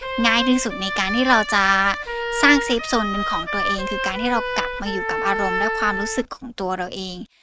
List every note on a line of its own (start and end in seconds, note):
0.01 0.69 C5
0.69 2.06 D5
2.06 2.75 A#4
2.77 3.46 D#5
3.46 3.77 D5
3.77 4.12 C5
4.13 4.82 B4
4.84 6.22 A4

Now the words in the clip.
ง่ายที่สุดในการที่เราจะสร้างเซฟโซนเป็นของตัวเอง คือการที่เรากลับมาอยู่กับอารมณ์และความรู้สึกของตัวเราเอง